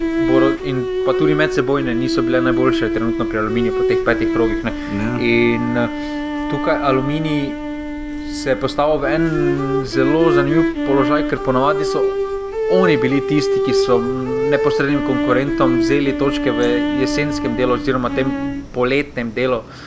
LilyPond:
\new Staff \with { instrumentName = "viola" } { \time 4/4 \tempo 4 = 103 e'4 fis'2 e'4~ | e'2 fis'4 e'4 | d'1~ | d'2.~ d'8 e'8 |
f'8 g'8 e'8 f'8 e'8 d'4 g'8~ | g'4. a'4 g'4.~ | g'8 a'4 d'4 e'4 d'8~ | d'2. cis'4 | }